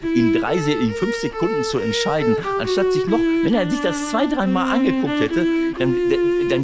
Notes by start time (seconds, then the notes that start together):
0.03 E4
0.46 A4
0.89 A#4
1.32 A4
1.77 A#4
2.18 A4
2.43 G4
2.64 F#4
3.07 E4
3.52 D4
4.43 C4
5.05 D4
5.29 E4
5.76 F4